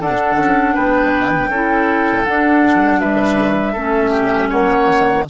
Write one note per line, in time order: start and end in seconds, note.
0.00 0.37 D4
0.00 1.50 D4
0.00 0.74 A4
0.00 0.75 F#5
0.37 0.74 C#4
0.74 1.48 B3
0.74 1.49 B4
0.74 2.25 G5
1.48 2.23 C#4
1.48 2.25 E4
1.48 3.00 A4
2.25 3.75 D4
2.25 3.02 D4
2.25 2.99 F#5
2.99 3.75 G3
2.99 3.72 B4
2.99 4.49 E5
3.72 4.50 A3
3.72 5.25 C#4
3.72 4.10 A4
4.10 4.47 G4
4.49 5.25 A#3
4.49 5.24 C#5
4.49 5.25 F#5